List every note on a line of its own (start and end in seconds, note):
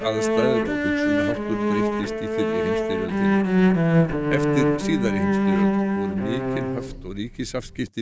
0.00 0.66 A3
0.66 1.34 D4
1.34 2.03 G#3
2.05 3.08 A3
3.11 3.45 G3
3.45 3.74 F#3
3.74 4.09 E3
4.11 4.79 D3
4.79 6.17 G3
6.18 6.87 C3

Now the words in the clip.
aðstæður og hugsunarháttur breyttist í fyrri heimstyrjöldinni. Eftir síðari heimstyrjöld voru mikil höft og ríkisafskipti